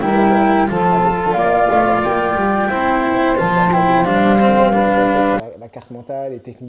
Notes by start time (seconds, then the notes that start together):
0.00 G3 E4 A#4 G5
0.67 F3 F4 A4 A5
1.32 A#3 D5 F5
1.71 A3
2.01 A#3 G5
2.34 G3
2.68 C4 E4 C5
3.36 F3 F4 A5
3.72 E4 G5
4.04 G3 D4 F5
4.39 C4
4.72 D4 B4